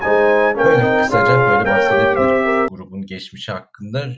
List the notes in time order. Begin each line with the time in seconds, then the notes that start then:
0.00 G#3 D#4 C5 G#5
0.54 A#3 C#4 A#4 G5
0.80 C4 D#4
1.08 C#4 F4 G#4 F5
1.63 A#3 A#4 C#5 G5
1.90 G4
2.15 C4 C5 E5
2.44 A#4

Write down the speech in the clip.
Öyle kısaca böyle bahsedebilirim grubun geçmişi hakkında.